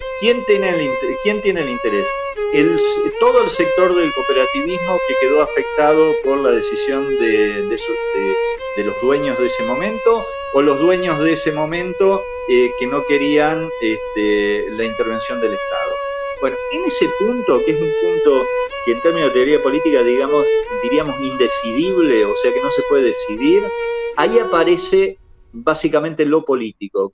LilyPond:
\new Staff \with { instrumentName = "violin" } { \time 4/4 \tempo 4 = 77 c''2 cis''4 gis'4 | ais'8 c''8 cis''4 c''4 ais'4 | gis'2 ais'4 c''4~ | c''4 cis''2 b'4~ |
b'2. cis''4~ | cis''4 b'4. a'4 b'8 | cis''4 b'4 a'8 b'8 cis''4 | b'2 ais'4 fis'4 | }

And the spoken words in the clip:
¿quién tiene el, ¿quién tiene el interés? Todo el sector del cooperativismo que quedó afectado por la decisión de, los dueños de ese momento o los dueños de ese momento eh, que no querían este, la intervención del Estado. Bueno, en ese punto, que es un punto que en términos de teoría política, digamos, diríamos indecidible, o sea que no se puede decidir, ahí aparece básicamente lo político.